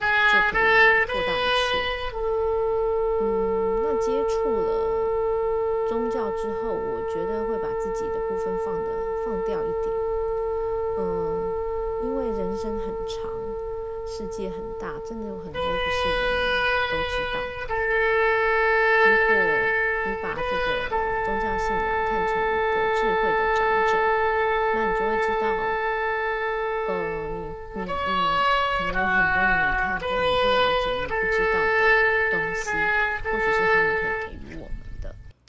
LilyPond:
\new Staff \with { instrumentName = "oboe" } { \time 4/4 \tempo 4 = 56 gis'8 a'8 b'4 a'2~ | a'1~ | a'1~ | a'2~ a'8 b'4.~ |
b'8 a'2~ a'8 b'8 a'8~ | a'1~ | a'2 cis''4 fis'4 | b'4 a'4. gis'8 a'4 | }